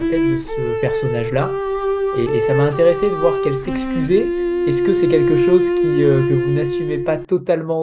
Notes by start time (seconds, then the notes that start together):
0.00 E4
0.47 A4
1.37 G4
2.26 A4
2.71 G4
3.65 C4
4.08 F4